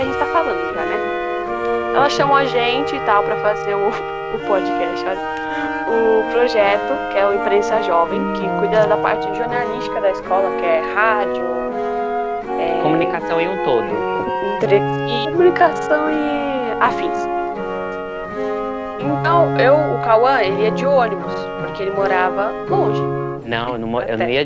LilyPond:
<<
  \new Staff \with { instrumentName = "flute" } { \time 4/4 \tempo 4 = 82 dis''2 d''4 dis''4~ | dis''2 f''4 g''4~ | g''4 f''2 dis''8 f''8 | fis''4 b'4 cis''4 dis''4 |
f''4 fis''4 gis''4 ais''4 | gis''4 fis''2 f''4 | dis''2 f''2 | cis''4 dis''2 cis''4 | }
  \new Staff \with { instrumentName = "clarinet" } { \time 4/4 ais'4 b'4 ais'2~ | ais'1 | c''2 ais'2~ | ais'4 gis'4 fis'2 |
gis'4 fis'4 b'4 ais'8 c''8 | cis''4 ais'2 f'4 | ais'4 gis'2.~ | gis'4 ais'4 gis'2 | }
  \new Staff \with { instrumentName = "saxophone" } { \time 4/4 fis'4 f'2 g'4~ | g'2 f'4 dis'4~ | dis'2 d'4 dis'4~ | dis'2 cis'4 b4~ |
b4 cis'4 dis'8 f'8 fis'4 | gis'4 cis'2.~ | cis'4 c'4 cis'2~ | cis'2 c'4 f'4 | }
  \new Staff \with { instrumentName = "double bass" } { \time 4/4 dis'4 gis4 ais4 dis4~ | dis2 d'4 dis'8 d'8 | c'8 ais8 gis4 ais8 gis8 g8 f8 | dis4 gis4 ais4 b4 |
gis4 ais4 gis4 fis4 | cis4 fis8 gis8 ais4 gis4 | fis4 gis4 cis2 | f4 fis8 dis8 gis4 cis4 | }
>>